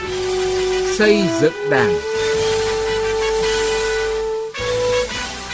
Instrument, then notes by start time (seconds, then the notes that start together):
horn
0.00 F#4
1.00 E4
1.53 G#4
2.01 A4
4.57 B4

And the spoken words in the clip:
Xây dựng Đảng.